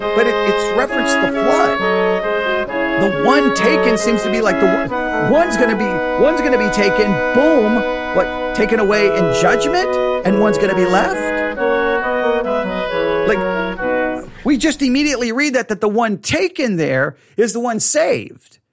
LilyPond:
<<
  \new Staff \with { instrumentName = "clarinet" } { \time 4/4 \tempo 4 = 135 dis''2 cis''4 e''4 | dis''2 cis''2 | dis''2 e''4 fis''4 | gis''4 fis''2.~ |
fis''1 | e''2 dis''4 cis''4~ | cis''4 b'4 cis''4 dis''4 | e''8 dis''8 cis''2 b'4 | }
  \new Staff \with { instrumentName = "oboe" } { \time 4/4 c''2 gis'4 cis''4~ | cis''4 c''4 gis'4 cis''4~ | cis''4 c''4 gis'4 b'4~ | b'1~ |
b'1~ | b'1 | ais'4 gis'4 fis'2 | b'2 ais'4 fis'4 | }
  \new Staff \with { instrumentName = "horn" } { \time 4/4 gis'2 e'4 gis'4 | a'4 gis'8 fis'8 e'4 gis'4 | a'4 gis'8 fis'8 e'4 dis'4 | e'4 dis'2.~ |
dis'1 | gis'2 fis'4 gis'4 | fis'8 e'8 dis'4 cis'4 b4~ | b4 gis'4 fis'8 e'8 dis'4 | }
  \new Staff \with { instrumentName = "bassoon" } { \time 4/4 gis2 cis'2 | fis4 gis4 cis4 cis'4 | fis4 gis4 cis'4 b8 a8 | gis8 a8 b2.~ |
b1 | e2 b4 e4 | fis4 gis4 ais4 b8 ais8 | gis8 fis8 e4 fis4 b,4 | }
>>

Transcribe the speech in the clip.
But it, it's referenced the flood. The one taken seems to be like the one one's going to be one's going to be taken boom like taken away in judgment and one's going to be left. Like uh, we just immediately read that that the one taken there is the one saved